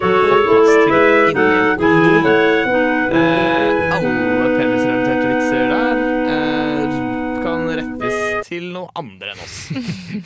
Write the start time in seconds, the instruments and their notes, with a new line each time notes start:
0.00 tuba F#3, clarinet F#4 A4, trumpet C#5
0.22 tuba G#3
0.44 tuba A3, clarinet E4
0.66 trumpet D5
0.89 tuba G#3, clarinet B4, trumpet E5
1.31 tuba F#3, clarinet D#4 A4, trumpet F#5
1.76 tuba E3, clarinet E4 G#4, trumpet G#5
2.22 tuba A3, clarinet C#5, trumpet F#5
2.64 tuba B3, clarinet D#4 B4
3.09 tuba E3, clarinet E4, trumpet G#5
3.34 tuba F#3
3.55 tuba G#3
3.79 tuba E3
4.00 tuba B3, clarinet D#4, trumpet F#5
7.99 clarinet G#4, trumpet D#5